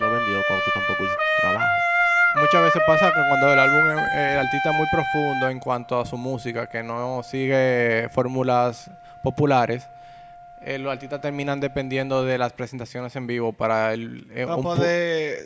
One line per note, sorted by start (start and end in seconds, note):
0.00 1.17 D5
1.17 1.57 D#5
1.58 2.35 F5
2.35 2.75 D5
2.76 3.13 D#5
3.13 3.92 F5
3.96 5.52 G5
5.52 12.23 F5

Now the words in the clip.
no vendió cuando tú tampoco hiciste tu trabajo. Muchas veces pasa que cuando el álbum, es- el artista es muy profundo en cuanto a su música, que no sigue fórmulas populares, eh, los artistas terminan dependiendo de las presentaciones en vivo para el, eh, un poder...